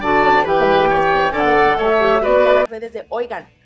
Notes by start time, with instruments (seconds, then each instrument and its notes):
0.00 bassoon D3, clarinet F#4, oboe D5, flute A5
0.43 bassoon E3, clarinet G4, oboe B4, flute G5
0.89 oboe C#5
1.31 bassoon D3, clarinet A4, oboe D5, flute F#5
1.78 bassoon A3, oboe C#5, flute E5
1.98 clarinet G4
2.21 bassoon B3, clarinet F#4, oboe B4, flute D5